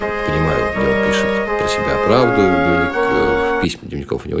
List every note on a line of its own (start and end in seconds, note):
0.00 0.71 G#3
0.00 0.73 G#4
0.00 0.73 C5
0.00 2.18 D#5
0.73 1.45 G3
0.73 1.46 A#4
0.73 1.46 C#5
1.45 2.18 G#3
1.45 2.91 G#4
1.45 2.18 C5
2.18 2.91 C#4
2.18 3.65 C#5
2.18 2.91 F5
2.91 3.65 A#3
2.91 3.64 C#4
2.91 3.65 F#5